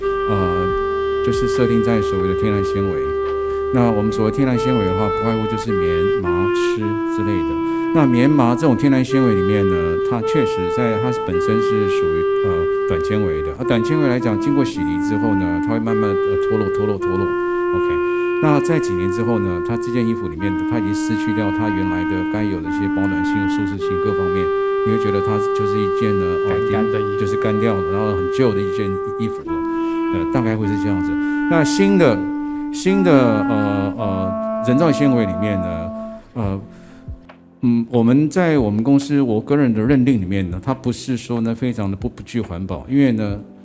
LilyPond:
\new Staff \with { instrumentName = "clarinet" } { \time 4/4 \tempo 4 = 53 g'1 | a'4 g'8 f'8 e'2 | g'4 a'4 g'2 | f'8 e'8 d'4 g'4 f'4~ |
f'2 dis'2 | d'4 g'2.~ | g'2 e'4 d'4~ | d'4 cis'4 a2 | }